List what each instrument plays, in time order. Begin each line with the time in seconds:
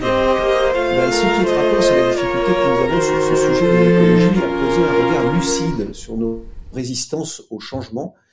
0.00 cello C4, viola G4, violin C5 D#5
0.39 cello A#3
0.74 cello A3, viola F4, violin F5
1.10 violin A#4
1.43 violin C5 D#5
2.15 cello A#3, violin A#4 C#5
2.89 cello D#3, viola F#4, violin C5
3.60 cello F3, viola F4, violin A4
3.96 viola D#4
4.34 cello A#3, viola C#4, violin F4 A#4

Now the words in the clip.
derrière? Ben, ce qui est frappant, c'est la difficulté que nous avons sur ce sujet de l'écologie à poser un regard lucide sur nos résistances au changement